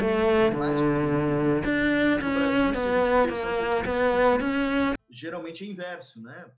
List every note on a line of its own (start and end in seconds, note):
0.00 0.52 A3
0.52 1.63 D3
1.64 2.20 D4
2.20 2.74 C#4
2.74 3.29 B3
3.29 3.84 A#3
3.85 4.40 B3
4.40 4.95 C#4